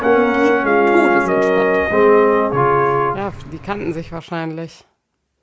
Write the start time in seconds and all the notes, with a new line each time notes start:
0.00 A#3 C#4 A#4 F#5
0.63 G#3 F4 F5
1.23 F#3 A#4 D#5
1.90 G#3 C4 G#4
2.51 C#3 F4 C#5